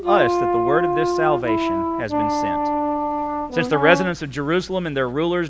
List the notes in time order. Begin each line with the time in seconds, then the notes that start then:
0.00 F4
1.41 E4
2.06 D4
3.50 B3
3.69 C#4